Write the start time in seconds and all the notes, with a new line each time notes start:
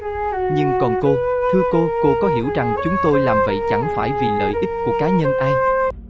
0.00 G#4
0.32 F#4
1.04 B4
1.72 A#4
2.43 G#4
2.76 C#5
3.12 C5
3.47 A#4
3.82 G#4
4.52 A#4
5.23 C5